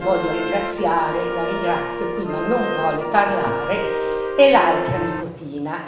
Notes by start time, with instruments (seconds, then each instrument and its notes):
0.00 bassoon A3, clarinet F4, oboe C5, flute F5
0.75 bassoon A#3, oboe A#4, flute D5
2.23 bassoon A3, oboe C5, flute D#5
2.98 bassoon A#3, oboe A#4, flute D5
3.73 bassoon D#3, clarinet G4, flute C5
4.51 bassoon F3, clarinet F4, oboe A4
4.89 clarinet D#4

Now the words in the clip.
voglio ringraziare, la ringrazio qui ma non vuole parlare, è l'altra nipotina,